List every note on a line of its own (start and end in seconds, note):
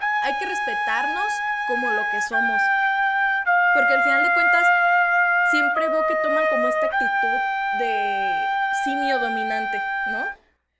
0.00 2.31 G#5
2.31 3.45 G5
3.45 5.75 F5
5.75 6.90 D#5
6.91 10.36 G5